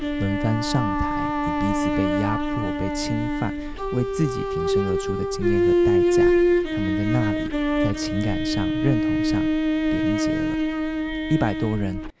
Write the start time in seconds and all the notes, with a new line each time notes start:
0.00 D4
3.77 G4
5.41 F4
6.64 D#4
7.52 D4
7.93 D#4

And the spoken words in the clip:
轮番上台，以彼此被压迫、被侵犯、为自己挺身而出的经验和代价，他们在那里在情感上、认同上连结了，一百多人